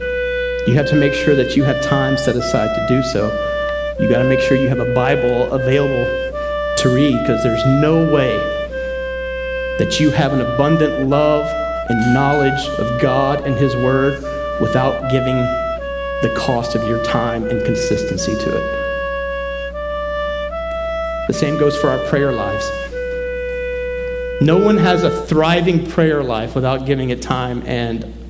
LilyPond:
\new Staff \with { instrumentName = "clarinet" } { \time 4/4 \tempo 4 = 76 b'4 c''4 d''4 e''4 | d''4 c''4 b'4 c''4 | d''4 e''4 d''4 c''4~ | c''4 d''4 e''4 fis''4 |
d''4 cis''4 d''4 e''4 | cis''4 d''4 b'4 cis''4~ | cis''4 d''4 e''4 d''4 | cis''4 b'2 a'4 | }